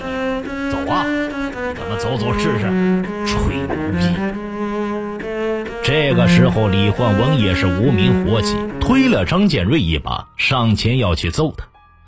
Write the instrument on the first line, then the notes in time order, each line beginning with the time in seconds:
cello
0.00 C4
0.46 C#4
0.87 D4
1.31 C#4
1.53 B3
1.76 A#3
2.17 G#3
2.60 F#3
3.06 G#3
3.47 C#3
3.74 D#3
3.92 F3
4.16 G3
4.33 G#3
5.22 A3
5.68 A#3
6.09 F3
6.53 A#3
6.96 C4
7.39 C#4
7.85 F#3
8.26 G#3
8.71 C#3